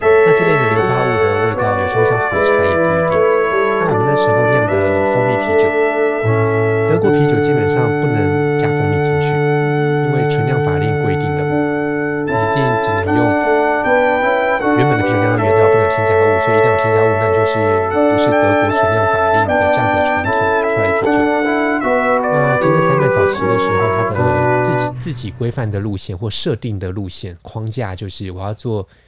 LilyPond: <<
  \new Staff \with { instrumentName = "trumpet" } { \time 4/4 \tempo 4 = 77 e''4 fis''4 d''2 | cis''4 d''4 e''2~ | e''4 fis''2.~ | fis''2.~ fis''8. a''16~ |
a''8. fis''4 g''4 fis''4 e''16~ | e''2. fis''8 g''8 | a''4 g''4 a''8 e''8 fis''4 | e''8 d''8 cis''8 b'8 cis''4 b'4 | }
  \new Staff \with { instrumentName = "horn" } { \time 4/4 cis''2~ cis''8 b'16 a'16 b'4~ | b'8 a'4. b'4 a'4~ | a'1~ | a'1~ |
a'4.~ a'16 b'4 a'8 b'8 cis''16~ | cis''2. d''4 | e''4 d''4 a'2 | b'2 ais'4 fis'4 | }
  \new Staff \with { instrumentName = "trombone" } { \time 4/4 a'2 fis'4 e'4~ | e'4 d'2. | cis'4 d'2.~ | d'2.~ d'8. e'16~ |
e'8. d'4. e'8 fis'8 g'8 a'16~ | a'1~ | a'4 d'4 e'4 d'8 e'8 | fis'4 g'4 cis'8 e'8 d'4 | }
  \new Staff \with { instrumentName = "tuba" } { \time 4/4 a8 gis8 fis8 a8 b8 a8 gis8 e8 | a8 g8 fis4 g4 a4 | a,4 d2.~ | d2~ d8. d'4 cis'16~ |
cis'8. d'8 a8 b8 cis'8 d'4 a16~ | a2. d'4 | cis'4 b4 cis'4 d'4 | b4 e8 fis16 g16 fis4 b,4 | }
>>